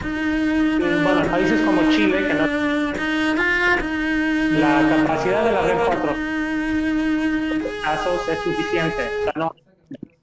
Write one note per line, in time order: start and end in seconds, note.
0.02 0.81 D#4
0.81 1.23 D4
1.27 2.09 D#4
2.09 2.94 D4
2.98 3.36 D#4
3.36 3.79 F4
3.80 5.07 D#4
5.07 5.92 A#3
5.94 7.60 D#4
7.60 9.29 G#4